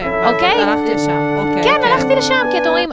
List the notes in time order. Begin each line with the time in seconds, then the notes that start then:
0.00 C#4 E4 A4 E5
0.46 D4 F#5
0.93 D3
1.41 D4
1.95 C4
2.37 B3 B4 G#5